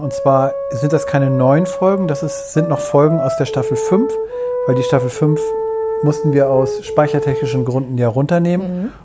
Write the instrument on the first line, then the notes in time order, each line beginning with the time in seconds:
horn
0.00 C#5
2.54 D5
3.02 E5
3.44 A4
4.29 B4
5.13 A4
6.39 G#4
6.85 A4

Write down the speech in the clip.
Und zwar sind das keine neuen Folgen, das ist, sind noch Folgen aus der Staffel 5, weil die Staffel 5 mussten wir aus speichertechnischen Gründen ja runternehmen.